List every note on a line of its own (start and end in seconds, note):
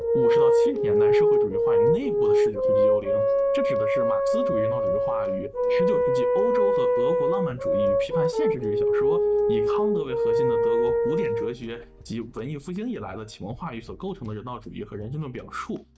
0.00 0.73 A#4
0.73 1.49 G#4
1.50 2.01 A#4
2.02 2.52 G#4
2.54 3.03 C5
3.03 5.53 C#5
5.53 7.55 B4
7.57 8.08 C#5
8.09 8.32 B4
8.32 8.58 A4
8.59 10.08 G#4
10.08 11.60 A#4